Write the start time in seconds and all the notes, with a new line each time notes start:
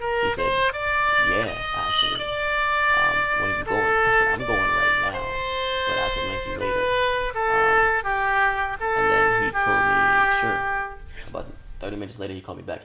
0.00 A#4
0.37 C5
0.73 D5
1.46 D#5
2.18 D5
3.66 A4
4.39 D5
5.13 C5
6.60 B4
7.34 A4
8.03 G4
8.80 A4
9.53 G4